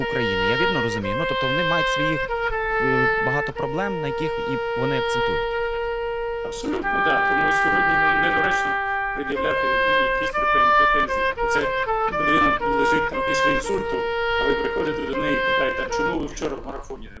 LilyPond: \new Staff \with { instrumentName = "oboe" } { \time 4/4 \tempo 4 = 119 ais'2 c''2~ | c''8 ais'8 a'2 ais'4~ | ais'1~ | ais'4. g'2~ g'8~ |
g'2~ g'8 c''4.~ | c''8 d''4. c''8 ais'8 c''8 a'8 | d''4 ais'4 c''4 ais'4~ | ais'2 c''4. ais'8 | }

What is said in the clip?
України, я вірно розумію. Ну, тобто вони мають своїх е, багато проблем, на яких і вони акцентують. Абсолютно, так. Тому сьогодні ну, недоречно пред'являти ну, якісь претензії. Тобто це людина лежить там після інсульту, а ви приходите до неї і питаєте, а чому ви вчора в марафоні не